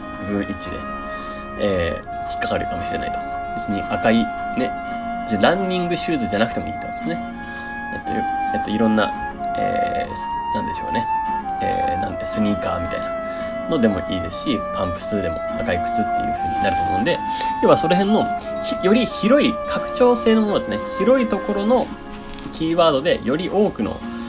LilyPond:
\new Staff \with { instrumentName = "flute" } { \time 4/4 \tempo 4 = 88 dis''2. f''4~ | f''1~ | f''2~ f''8. gis''4 g''16~ | g''8. gis''4 f''4 ais''4 a''16~ |
a''8. g''4 e''2~ e''16~ | e''4 d''4 e''4 f''4 | g''4 a''4 g''8 f''8 e''4 | d''2 c''2 | }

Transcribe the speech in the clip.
部分一致で、えー、引っかかるかもしれないと。別に赤い、ね、じゃランニングシューズじゃなくてもいいってことですね。えっと、えっと、いろんな、えー、なんでしょうね。えー、なんで、スニーカーみたいなのでもいいですし、パンプスでも赤い靴っていう風になると思うんで、要はその辺の、より広い拡張性のものですね。広いところのキーワードでより多くの、